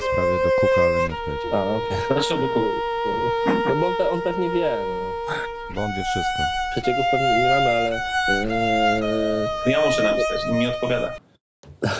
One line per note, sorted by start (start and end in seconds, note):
0.00 1.09 C5
1.09 5.73 A#4
5.76 6.83 F#5
6.83 7.90 F5
7.90 8.45 F#5
8.49 9.01 F5
9.01 11.18 D#5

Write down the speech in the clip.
sprawie do Kuka, ale nie odpowiedział, A, okej. Dlaczego Cook? No bo on, pe- on pewnie wie, no. bo on wie wszystko. Przecieków pewnie nie mamy, ale... Yy, Ja muszę napisać, mi odpowiada.